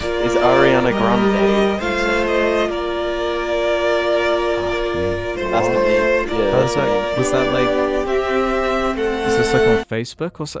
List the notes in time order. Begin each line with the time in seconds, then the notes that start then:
0.00 A#3 F4 A#4 D5
0.89 G3 G4 D#5
1.78 A3 F4 C5 F5
2.26 D#5
2.68 A#3 A#4 D5
5.36 A3 C5
6.27 A#3 A#4 D5
7.15 B3 D4 G4
8.04 C4 E5
8.94 A3 A4 F#5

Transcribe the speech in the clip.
is Ariana Grande eating? Fuck me. That's the meme. Yeah, How that's the that? meme. Was that like? Was this like on Facebook or so?